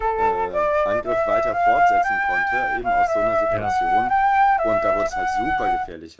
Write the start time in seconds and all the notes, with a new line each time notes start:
0.00 A4
0.52 D5
1.04 E5
1.52 F5
2.03 G5
2.83 F5
3.07 E5
3.60 F#5
4.09 G5
4.58 E5
5.10 F#5